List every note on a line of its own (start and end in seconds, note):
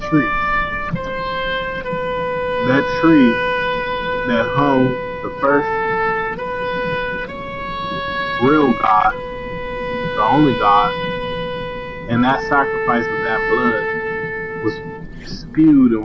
0.00 0.91 D5
0.94 1.84 C5
1.84 5.48 B4
5.48 6.37 A4
6.37 7.27 B4
7.27 9.09 C#5
9.10 12.29 B4
12.30 15.02 A4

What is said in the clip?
tree. That tree that hung the first real God, the only God, and that sacrifice of that blood was spewed and